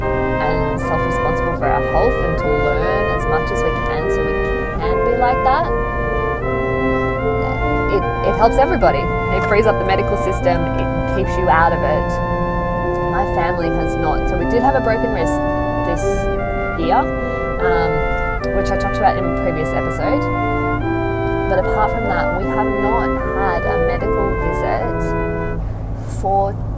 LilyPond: <<
  \new Staff \with { instrumentName = "trumpet" } { \time 4/4 \tempo 4 = 75 c''4 d''4 dis''4 f''8 dis''8 | d''4 dis''4 c''4 d''4 | e''4 f''4 g''4 f''4 | g''2 a''2~ |
a''4 g''4 a''2 | g''8 f''8 e''4 f''4 d''4 | e''4 f''4 g''4 f''4 | e''4 d''4 c''4 b'4 | }
  \new Staff \with { instrumentName = "horn" } { \time 4/4 g'8 a'8 b'4 c''2 | ais'2 c''4 ais'8 a'8 | g'4 a'4 ais'4 a'4 | d''4 c''2.~ |
c''2 e''4 d''4~ | d''4 c''2 d''4~ | d''8 c''8 b'8 a'8 g'4 c''8 d''8 | g'4 a'8 b'8 e'8 fis'8 gis'4 | }
  \new Staff \with { instrumentName = "trombone" } { \time 4/4 dis'4 f'4 g'4 f'4~ | f'4 g'4 f'2 | c'4. f'4 e'8 f'4~ | f'4 e'4 f'2~ |
f'4 g'2 fis'4 | g'2 a'4 g'4~ | g'4 f'4 e'4. d'8 | c'4. b8 c'8 d'8 e'4 | }
  \new Staff \with { instrumentName = "tuba" } { \time 4/4 c'2~ c'8 ais8 a4 | ais4 g4 a4 ais4~ | ais8 c'8 a8 d'8 ais8 c'8 f4 | ais4 c'4 f2 |
f'4 e'4 c'4 d'4 | g4 c'8 b8 a4 b4 | c'4 d'4 e'4 a8 b8 | c'4 fis8 gis8 a4 e4 | }
>>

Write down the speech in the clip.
and self responsible for our health and to learn as much as we can so we can be like that, it, it helps everybody. It frees up the medical system, it keeps you out of it. My family has not. So we did have a broken wrist this year, um, which I talked about in a previous episode. But apart from that, we have not had a medical visit for